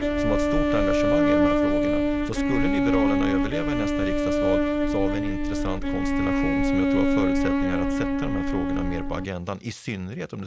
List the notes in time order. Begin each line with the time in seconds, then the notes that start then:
0.00 D4
2.33 C#4
3.51 D4
5.81 C#4